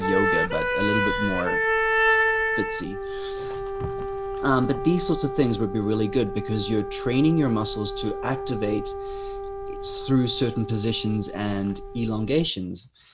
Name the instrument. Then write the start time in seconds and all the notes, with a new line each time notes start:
oboe
0.00 A4
0.49 B4
1.45 A4
2.83 G4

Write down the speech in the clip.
yoga, but a little bit more fitsy. Um, but these sorts of things would be really good because you're training your muscles to activate through certain positions and elongations,